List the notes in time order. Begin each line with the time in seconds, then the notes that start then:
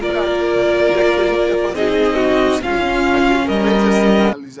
0.00 A#3 F4 A#4 D5
1.73 C4 D#4 G#4 D#5
2.16 F#4
2.61 C#4 F4 F5
3.45 G3 A#4 D#5